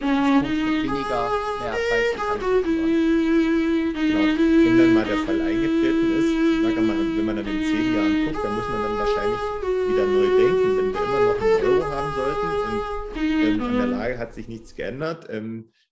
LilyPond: \new Staff \with { instrumentName = "viola" } { \time 4/4 \tempo 4 = 137 cis'4 dis'4 gis'2 | ais'4 gis'8 fis'8 e'2~ | e'4 dis'4 e'4. dis'8 | e'1~ |
e'4 dis'2 gis'4~ | gis'2 fis'2~ | fis'4 gis'4 a'8 fis'8 gis'4~ | gis'2 dis'4 b4 | }